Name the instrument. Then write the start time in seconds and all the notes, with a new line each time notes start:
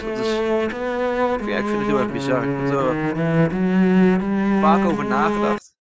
cello
0.00 A3
0.71 B3
1.39 G#3
2.09 C#3
2.80 D#3
3.15 E3
3.51 F#3
4.20 G3
4.91 G#3